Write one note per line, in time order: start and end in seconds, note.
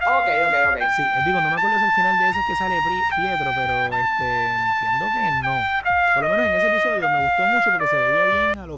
0.00 0.78 F5
0.79 1.56 G5
1.56 2.33 A5
2.33 3.11 A#5
3.11 3.89 G5
3.91 5.43 A5
5.43 5.82 G5
5.84 6.22 F5
6.22 7.00 D#5
7.01 7.79 F5
7.79 8.54 D5